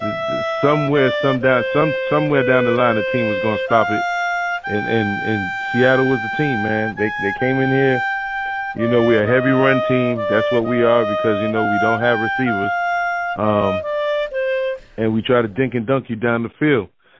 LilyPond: \new Staff \with { instrumentName = "clarinet" } { \time 4/4 \tempo 4 = 130 e''2 d''4 c''4~ | c''4 b'4 c''2 | f''2 g''2~ | g''2. gis''4 |
g''2. d''4 | dis''2 d''4 dis''4~ | dis''4 f''4 g''4 f''4~ | f''4 dis''4 d''4 c''4 | }